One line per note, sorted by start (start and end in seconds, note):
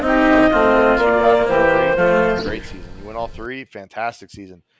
0.00 0.49 C4
0.00 0.51 D#4
0.00 0.98 D#5
0.06 0.50 G4
0.50 0.97 A3
0.50 1.00 C4
0.50 1.47 F4
0.97 1.46 A#3
0.97 1.97 A#3
0.97 1.45 D5
1.45 1.96 E3
1.45 1.96 G4
1.45 2.43 C5
1.96 2.45 F3
1.96 2.46 A3
1.96 2.45 F4